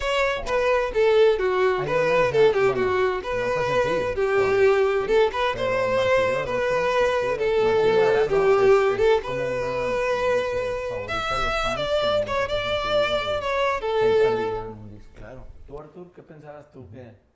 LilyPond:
\new Staff \with { instrumentName = "violin" } { \time 4/4 \tempo 4 = 130 cis''4 b'4 a'4 fis'4 | b'4 a'8 g'8 fis'4 b'4~ | b'4 g'2 a'8 b'8 | c''2 b'2 |
a'2 g'4. a'8 | b'1 | e''4. d''4 cis''8 d''4~ | d''4 cis''4 a'2 | }